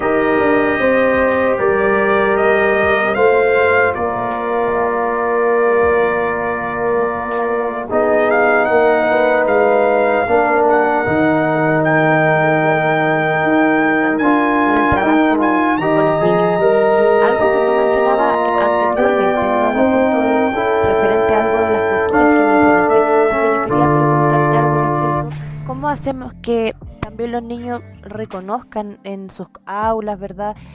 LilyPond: <<
  \new Staff \with { instrumentName = "trumpet" } { \time 4/4 \tempo 4 = 76 dis''2 d''4 dis''4 | f''4 d''2.~ | d''2 dis''8 f''8 fis''4 | f''4. fis''4. g''4~ |
g''2 gis''4 g''8 gis''8 | ais''1 | g''1 | f''4 e''4 d''2 | }
  \new Staff \with { instrumentName = "horn" } { \time 4/4 ais'4 c''4 ais'2 | c''4 ais'2.~ | ais'2 gis'4 ais'8 b'8~ | b'4 ais'2.~ |
ais'1 | dis''2.~ dis''8 d''8~ | d''4 c''8 ais'8 a'2~ | a'1 | }
  \new Staff \with { instrumentName = "trombone" } { \time 4/4 g'1 | f'1~ | f'2 dis'2~ | dis'4 d'4 dis'2~ |
dis'2 f'4 dis'8 f'8 | g'8 gis'8 ais'4 g'4 f'4 | g'8 f'8 dis'4 e'2 | d'4. cis'8 f'2 | }
  \new Staff \with { instrumentName = "tuba" } { \time 4/4 dis'8 d'8 c'4 g2 | a4 ais2.~ | ais2 b4 ais4 | gis4 ais4 dis2~ |
dis4 dis'4 d'4 dis'4 | dis8 f8 g8 gis8 ais2 | b4 c'4 cis'2 | d'4 a4 d2 | }
>>